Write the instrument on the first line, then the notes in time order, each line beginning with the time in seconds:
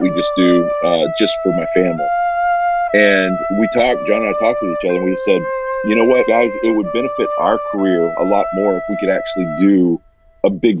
flute
0.00 D5
0.99 E5
1.96 F5
2.89 E5
3.89 D5
4.87 C5
6.81 D5
7.77 E5